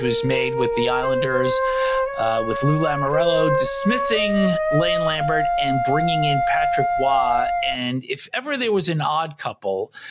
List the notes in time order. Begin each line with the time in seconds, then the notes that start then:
0.00 A#4
1.02 C5
2.05 C#5
3.11 C5
3.63 C#5
4.13 D#5
5.17 F5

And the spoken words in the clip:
was made with the Islanders, uh, with Lou Lamoriello dismissing Lane Lambert and bringing in Patrick Roy. And if ever there was an odd couple